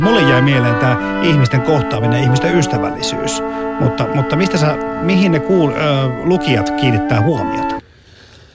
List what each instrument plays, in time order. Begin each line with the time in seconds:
0.00 bassoon E3, clarinet E4, oboe G4, flute B4
0.47 bassoon B3, clarinet D4, oboe F#4, flute D5
0.98 bassoon G3, oboe B4, flute E5
1.48 bassoon A3, clarinet C#4, oboe A4
1.98 bassoon D3, clarinet D4, flute F#5
2.25 bassoon E3
2.47 bassoon F#3
2.73 bassoon D3
2.97 bassoon A3, clarinet C#4, flute E5
6.31 bassoon D4, clarinet D4, flute F#5
7.04 flute G5
7.30 bassoon C#4, clarinet E4, flute A5